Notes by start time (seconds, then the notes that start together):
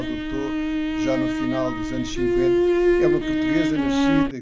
0.00 D#4
2.15 F4
3.20 D#4
3.75 C#4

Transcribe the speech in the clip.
adotou já no final dos anos 50. É uma portuguesa nascida,